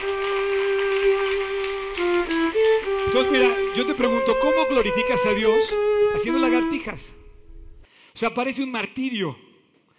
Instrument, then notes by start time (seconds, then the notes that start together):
violin
0.00 G4
1.97 F4
2.28 E4
2.53 A4
2.84 G4
3.98 C5
4.84 B4
5.39 A4
5.69 G#4
6.26 E4